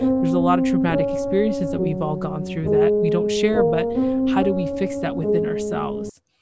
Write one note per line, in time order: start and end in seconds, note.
0.00 0.87 C4
0.90 1.77 C#4
1.77 2.64 F#3
2.64 3.51 G#3
3.53 3.94 A#3
3.94 4.36 C4
4.36 5.22 C#4
5.22 6.09 G#3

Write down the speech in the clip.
There's a lot of traumatic experiences that we've all gone through that we don't share, but how do we fix that within ourselves?